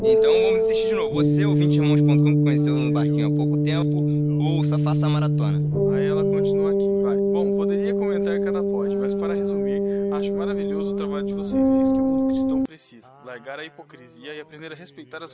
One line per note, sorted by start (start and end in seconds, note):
0.00 1.11 A3
1.11 5.73 D3
5.74 11.51 G3
11.51 12.66 C4